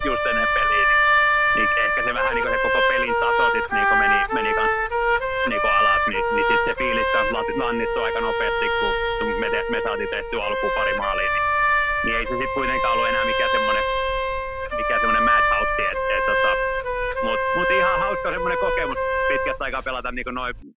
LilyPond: \new Staff \with { instrumentName = "oboe" } { \time 4/4 \tempo 4 = 98 d''2.~ d''8 c''16 ais'16 | c''4 ais'4 g'4 a'4 | ais'8 c''8 d''4 ais'4 c''4 | ais'1~ |
ais'4 c''4 d''2 | c''1 | d''2 c''4. b'8 | c''2 b'4 c''4 | }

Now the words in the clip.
just ennen peliä, niin, niin, ehkä se vähän niin se koko pelin taso sit niin meni, meni kans niin alas, niin, niin sitten se fiilis kanssa lannistui aika nopeasti, kun me, te, me saatiin tehtyä alkuun pari maalia, niin, niin ei se sitten kuitenkaan ollut enää mikään semmoinen mikä semmoinen madhouse, että et, tota, mutta mut ihan hauska semmoinen kokemus pitkästä aikaa pelata niin noin,